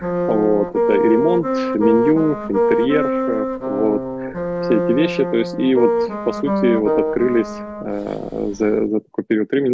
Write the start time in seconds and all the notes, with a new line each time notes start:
0.00 F3
0.73 A#3
1.41 C4
1.79 A#3
2.14 G#3
2.52 A#3
2.87 C4
3.59 C3
4.33 F3
5.74 A#3
6.07 G#3
6.44 G3
6.83 D#3
7.16 G#3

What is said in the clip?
Вот, это и ремонт, меню, интерьер, вот, все эти вещи. То есть и вот, по сути, вот открылись э, за, за такой период времени.